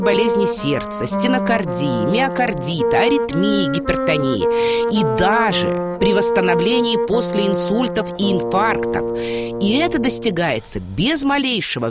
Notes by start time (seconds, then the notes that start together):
0.00 A#3
0.56 G#3
1.09 G3
1.63 F3
2.77 A#3
3.28 C#4
3.83 C4
4.38 A#3
4.93 A3
5.48 F3
5.98 A#3
7.11 F3
8.19 A#2